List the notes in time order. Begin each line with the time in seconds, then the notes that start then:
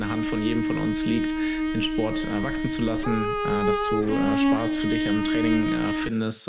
0.00 D#4
3.03 G#4
4.08 C#4
4.58 D#4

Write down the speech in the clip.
der Hand von jedem von uns liegt, den Sport äh, wachsen zu lassen, äh, dass du äh, Spaß für dich am Training äh, findest